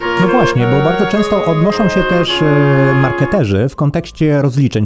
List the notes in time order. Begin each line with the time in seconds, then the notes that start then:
0.00 A#3 F4 A#4 C#5
0.27 C5
0.54 F#3 A#4 C#5 F#5
1.13 G#3 G#4 D#5
1.70 G#2 C5
1.96 F#4
2.26 C#3 F4 G#4 C#5